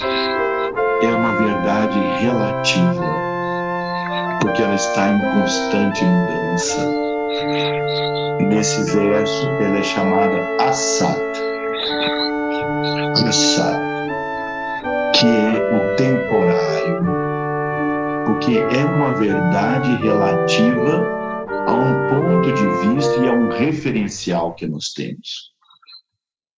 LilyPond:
<<
  \new Staff \with { instrumentName = "trumpet" } { \time 4/4 \tempo 4 = 81 c''4 f''4 g''2 | a''2 g''2 | a''4 f''2. | e''1 |
fis''2~ fis''8 g''8 a''4 | g''8 fis''8 e''2 d''4~ | d''4 e''4 fis''4 d''4~ | d''4 ais'4 c''4 d''4 | }
  \new Staff \with { instrumentName = "horn" } { \time 4/4 g'4 c''2.~ | c''4. d''16 e''16 d''4 c''8 ais'8 | a'1~ | a'1~ |
a'1 | d''2 cis''4 a'4~ | a'2. g'4 | a'4 g'4. f'4. | }
  \new Staff \with { instrumentName = "trombone" } { \time 4/4 e'4 f'2 e'4 | f'2. e'4~ | e'4 d'2. | cis'1 |
d'2. e'4 | d'4 b'4 a'8 g'8 fis'4~ | fis'4 cis'4 d'8 cis'8 b4 | a4 d'4 c'4 ais4 | }
  \new Staff \with { instrumentName = "tuba" } { \time 4/4 c'8 ais8 a8 f8 c'4 c4 | f2 ais4 c'4 | cis'4 d'4 d2 | a1 |
d'4 d4 d'4 cis'4 | b8 a8 g4 a4 d4 | d'4 a4 d4 e4 | fis4 g4 a4 ais4 | }
>>